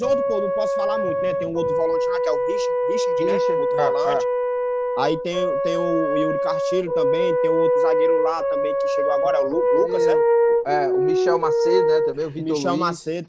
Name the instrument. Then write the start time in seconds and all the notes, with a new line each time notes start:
horn
0.00 C#5
1.54 B4
5.31 C#5
6.86 B4
8.37 C#5
9.51 B4
9.89 A#4
10.67 F#4
11.40 A#4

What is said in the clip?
outros, pô, não posso falar muito, né? Tem um outro volante lá, que é o Richard, Richard, né? Richard. Outro é, volante. É. Aí tem, tem o Yuri Castilho também, tem o outro zagueiro lá também que chegou agora, é o Lu, Lucas, é? é? O Michel Macedo, né? Também, o Vitor Michel Luiz. Macedo